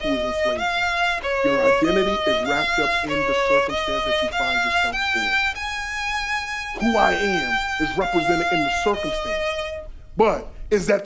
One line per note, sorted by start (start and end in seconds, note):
0.00 0.58 D#5
0.58 1.20 F5
1.22 1.84 C#5
1.84 2.45 D#5
2.45 3.06 F5
3.08 3.69 C#5
3.69 4.30 D#5
4.32 4.92 F5
4.92 5.54 G5
5.55 6.78 G#5
6.79 8.00 G5
8.00 8.93 F5
8.93 9.85 D#5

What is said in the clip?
who is in slavery? Your identity is wrapped up in the circumstance that you find yourself in. Who I am is represented in the circumstance. But is that